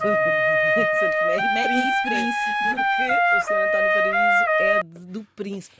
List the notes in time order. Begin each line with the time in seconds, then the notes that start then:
0.00 D#5
1.38 G5
2.05 G#5
2.76 G5
3.08 F5
3.46 D#5
4.12 F5
4.47 D#5